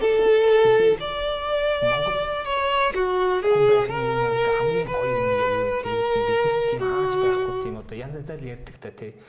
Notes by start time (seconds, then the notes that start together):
0.00 A4
0.99 D5
2.45 C#5
2.94 F#4
3.42 G#4
3.88 A#4
4.87 B4
5.83 A#4
6.79 F#4